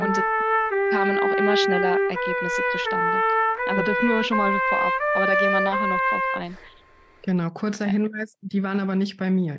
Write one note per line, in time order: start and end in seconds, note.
0.00 0.71 A4
0.71 2.14 G4
2.14 2.85 B4
2.85 3.56 A4
3.57 4.29 B4
4.31 4.99 C5
4.99 5.70 D5
5.72 6.43 C5